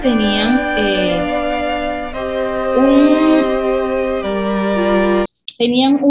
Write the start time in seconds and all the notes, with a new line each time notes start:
0.00 B3 D4 D5 G5
1.08 F5
2.13 C4 G4 C5 D#5
4.22 G3 A#4 D5
4.75 F4